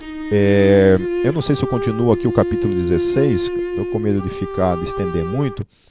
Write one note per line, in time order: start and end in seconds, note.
0.00 0.99 D#4
0.99 1.34 F4
1.39 2.09 G4
2.09 4.17 F4
4.17 5.58 G4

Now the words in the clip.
é, eu não sei se eu continuo aqui o capítulo 16, estou com medo de ficar, de estender muito.